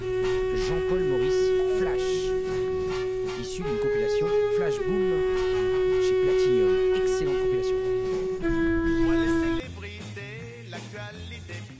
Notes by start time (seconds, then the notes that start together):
0.00 F#4
3.60 G#4
4.79 F#4
8.42 E4